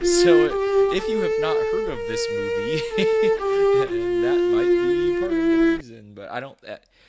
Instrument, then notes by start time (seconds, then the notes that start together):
viola
0.00 F4
0.49 G4
0.99 A4
1.94 A#4
2.89 A4
3.39 G4
3.88 F4
5.29 E4